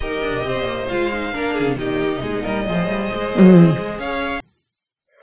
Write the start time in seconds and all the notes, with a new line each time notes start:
0.00 D#4 G4 A#4 D#5
0.21 D4
0.44 C4 C5
0.63 A#3
0.87 G#3 F4 F5
1.13 D#4
1.33 A#3 D4 A#4
1.53 G#4
1.76 D#3 D#4 G4 D#5
2.21 G#3 G#4
2.43 G3 A#4
2.66 F3 G#4 C5
2.87 G3
3.13 G#3
3.32 A#3
3.53 C4
3.77 G#3
3.98 C#4 C#5 F5